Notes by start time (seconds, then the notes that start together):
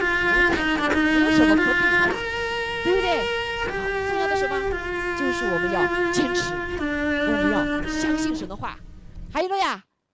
0.00 F4
0.56 D#4
0.78 D4
0.93 D#4
1.57 F4
2.11 A#4
3.69 G4
4.71 F4
6.78 D4
7.83 D#4